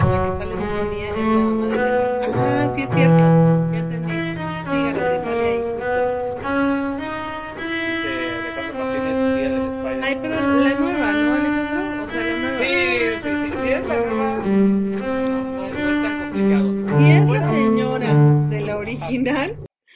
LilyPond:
\new Staff \with { instrumentName = "double bass" } { \time 4/4 \tempo 4 = 103 fis4 gis4 a4 b4 | b,4 e2 e'8 dis'8 | cis'8 b8 ais4 b4 cis'4 | dis'4 e'2 c'4~ |
c'4.~ c'16 cis'4 d'4~ d'16~ | d'8. e'4 f'8 e'8 d'8 c'8 ais16~ | ais16 a8 g4 c'4~ c'16 d'4 | g4 d4 a4 d4 | }